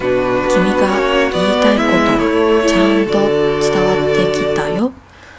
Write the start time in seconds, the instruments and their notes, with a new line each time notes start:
0.00 cello B2, viola D4, violin F#4 B4
0.46 cello B3
0.86 cello A#3, viola C#4, violin C#5
1.31 cello B3, viola B3, violin D5
1.76 cello G#3, violin E4 E5
2.18 cello A3, viola A3, violin C#5
2.62 viola E4, violin A4
3.05 cello D3, viola F#4, violin D5